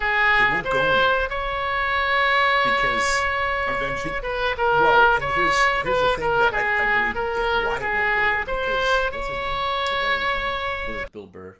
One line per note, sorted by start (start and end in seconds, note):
0.00 0.63 G#4
0.64 1.29 C5
1.29 4.22 C#5
4.22 4.55 B4
4.57 5.20 A#4
5.20 5.84 C#5
5.84 6.17 B4
6.20 6.51 A#4
6.51 7.14 G#4
7.14 7.80 A#4
7.80 8.45 G#4
8.47 9.11 C5
9.11 11.07 C#5